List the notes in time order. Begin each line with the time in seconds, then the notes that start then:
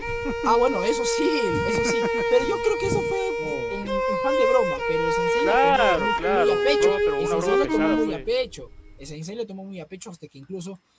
0.00 A#4
3.86 C5
4.78 A#4
5.75 C5
5.97 A#4
6.22 G#4
7.44 G4
7.68 D#4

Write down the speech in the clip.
Ah, bueno, eso sí, eso sí. Pero yo creo que eso fue en, en fan de broma, pero el sensei lo Claro, tomó muy, a pecho. broma, pero el sensei broma lo tomó pesada muy fue. a pecho. El sensei lo tomó muy a pecho hasta que incluso